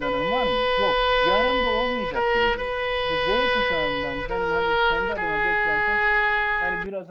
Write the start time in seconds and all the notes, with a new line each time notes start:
0.00 B4
2.14 A#4
2.57 B4
4.29 A#4
5.16 G#4